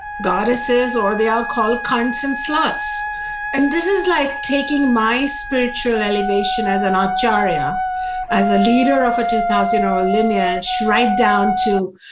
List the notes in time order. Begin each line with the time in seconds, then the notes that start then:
0.00 G#5
5.91 F#5
8.27 F5
10.63 F#5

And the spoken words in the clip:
goddesses or they are called cunts and sluts. And this is like taking my spiritual elevation as an acharya, as a leader of a 2000 year old lineage, right down to